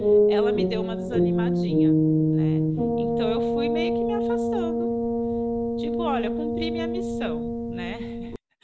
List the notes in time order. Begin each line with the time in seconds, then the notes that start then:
0.00 G#3
0.56 F#3
1.13 F3
1.67 D#3
2.77 A#3